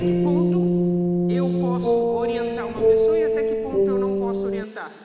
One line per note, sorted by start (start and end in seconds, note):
0.00 1.82 F3
1.82 2.74 A#3
2.78 3.70 A3
3.71 4.63 G3